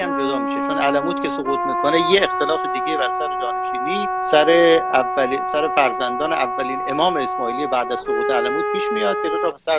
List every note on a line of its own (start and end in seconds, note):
0.00 1.44 C#4
1.44 2.18 F4
2.19 8.04 F#4
8.05 9.52 G#4